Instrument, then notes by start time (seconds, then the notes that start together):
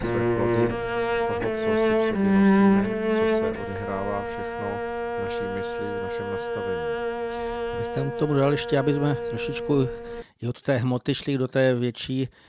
cello
0.02 A#2
0.70 A#3
1.44 A3
2.14 G3
2.83 A3
3.56 A#3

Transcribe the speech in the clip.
své plody, toho, co si v sobě nosíme, co se odehrává všechno v naší mysli, v našem nastavení. Já bych tam k tomu dal ještě, aby jsme trošičku i od té hmoty šli do té větší